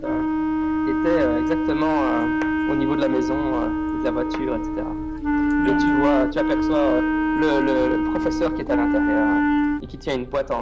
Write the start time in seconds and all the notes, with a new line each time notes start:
0.00 D#4
5.21 D4
6.33 D#4
8.66 D4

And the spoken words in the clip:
Euh, était exactement euh, au niveau de la maison et de la voiture, etc. bien, et tu bien. vois, tu aperçois le, le- le professeur qui est à l'intérieur euh, et qui tient une boîte en